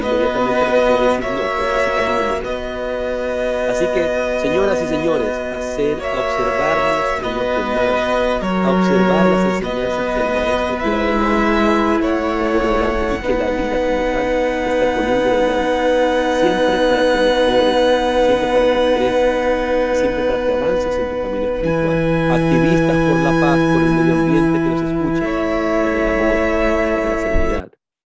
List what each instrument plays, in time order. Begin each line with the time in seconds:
0.00 cello B3, viola F#4, violin B4 D#5
1.20 cello A#3, violin C#5 E5
2.39 cello B3, violin B4 D#5
5.98 cello A#3, violin C#5 E5
7.23 cello B3, violin B4 D#5
8.40 cello F#3, violin A#4 C#5
9.62 cello B3, violin B4 D#5
10.79 cello G#3, viola E4, violin E5
12.00 cello A3, violin C#5 F#5
13.21 cello B3, viola D#4, violin B4
21.61 cello E3, viola E4, violin G#5
25.20 cello A3, violin C#5 E5